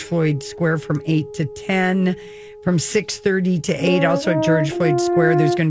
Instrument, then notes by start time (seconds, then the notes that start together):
horn
0.00 G#4
3.75 C#4
4.22 D#4
4.70 F4